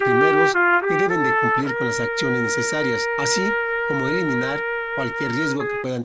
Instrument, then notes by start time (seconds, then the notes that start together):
trumpet
0.00 G4
0.54 F4
0.82 G4
1.09 A4
1.66 A#4
5.59 G#4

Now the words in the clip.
primeros que deben de cumplir con las acciones necesarias, así como eliminar cualquier riesgo que puedan